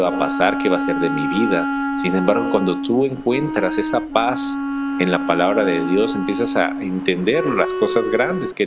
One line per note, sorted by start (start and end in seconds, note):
0.00 3.24 C#4
3.26 4.07 D#4
4.07 7.30 C#4
7.30 8.52 F#4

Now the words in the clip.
va a pasar, qué va a ser de mi vida. Sin embargo, cuando tú encuentras esa paz, en la palabra de Dios empiezas a entender las cosas grandes que